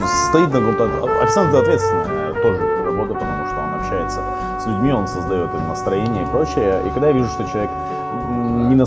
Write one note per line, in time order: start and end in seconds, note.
0.00 0.50 F4
0.52 1.03 G4
1.06 1.54 A4
1.54 1.79 A#4
1.79 2.05 A4
2.07 2.33 G4
2.34 2.58 A#4
2.58 2.84 A4
2.84 3.09 G4
3.13 8.78 F#4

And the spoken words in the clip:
стоит на каком-то... Официант это ответственная тоже работа, потому что он общается с людьми, он создает им настроение и прочее. И когда я вижу, что человек не на